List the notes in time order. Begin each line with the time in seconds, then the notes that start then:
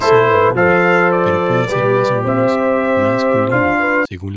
0.00 A3 E4 A4 C5
0.29 B4
0.53 F3 A4 C5 F5
1.11 D5
1.66 G3 G4 B4
2.23 C4 C5 E5
3.49 D4 F4 F5
3.79 B4